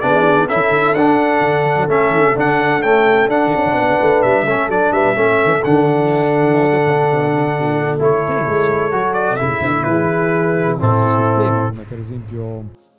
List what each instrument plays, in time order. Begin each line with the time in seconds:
0.00 tuba B3, trombone D4, horn G#4, trumpet D5
0.48 tuba C#4, trombone E4, horn A4, trumpet E5
0.94 tuba D4, trombone D4, trumpet F#5
1.39 tuba D3
1.88 tuba A3, trombone C#4, trumpet E5
2.35 trombone D4, tuba D4, trumpet F#5
2.82 trombone A3, tuba C#4, trumpet G5
3.28 tuba D4, trombone D4, trumpet F#5
3.56 tuba C#4
3.74 tuba B3, horn B4
4.00 tuba A3
4.22 tuba G3, trumpet E5
4.45 tuba A3, trombone C#4, horn A4
4.67 tuba F#3, trombone D4, trumpet D5
4.92 tuba G3, horn B4, trumpet E5
5.14 tuba A3, trombone C#4, horn A4
5.63 tuba D3, trombone D4, trumpet F#5
7.98 tuba A3, trombone E4, trumpet C#5
8.47 tuba G#3
8.91 tuba F#3, trombone F#4
9.13 trumpet D5
9.36 tuba C#3, trombone E4, trumpet E5
9.61 tuba D3
9.83 tuba E3, horn G#4, trumpet B4
10.78 tuba A2, trombone C4, horn E4, trumpet A4